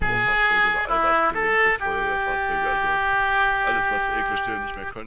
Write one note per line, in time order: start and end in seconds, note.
0.01 0.88 G#4
0.88 1.33 E4
1.34 1.78 A4
1.79 4.93 G4